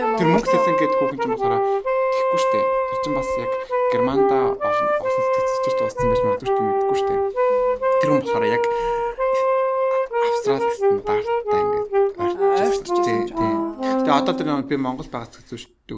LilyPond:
\new Staff \with { instrumentName = "saxophone" } { \time 4/4 \tempo 4 = 131 a'8 ais'8 c''4. ais'16 a'16 g'4 | c''1 | b'4 g'4 d''4 c''4~ | c''4 b'4 g'2 |
b'4 c''4 ais'2 | c''2 ais'8. gis'16 ais'8 g'8 | gis'8 ais'8 gis'4 g'8 f'8 g'4 | f'4 e'4 c'2 | }